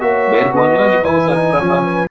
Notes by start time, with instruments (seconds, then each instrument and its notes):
0.00 tuba A#3, trombone F#4, horn C#5, trumpet E5
0.52 tuba B3, horn B4, trumpet D#5
1.04 tuba E3, trombone E4, trumpet G#5
1.33 trombone D#4
1.57 tuba F3, trombone C#4, horn C#5
1.83 horn B4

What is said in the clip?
bayar bunganya lagi Pak Ustadz, berapa?